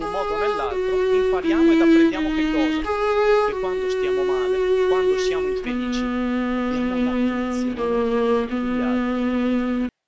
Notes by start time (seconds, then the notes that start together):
0.00 G#4
0.71 F#4
1.43 E4
2.12 D#4
2.84 G#4
3.51 F#4
5.64 B3
7.76 A#3
8.49 B3